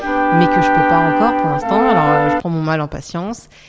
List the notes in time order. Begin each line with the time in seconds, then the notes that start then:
0.00 B3 D4 G4 G5
1.60 A3 C4 A4 F5
2.02 B3 D4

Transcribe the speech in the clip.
mais que je peux pas encore pour l'instant. Alors, euh, je prends mon mal en patience.